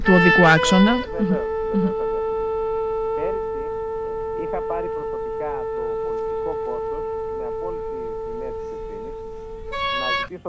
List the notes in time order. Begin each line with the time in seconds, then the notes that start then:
0.04 A4
0.55 B4
1.07 A4
9.71 C#5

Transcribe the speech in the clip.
του οδικού άξονα. Ε, βεβαίως, βεβαίως αδιαφυσβήτητη. Πέρυσι ε, είχα πάρει προσωπικά το πολιτικό κόστος με απόλυτη συνέστηση ευθύνης να ζητήσω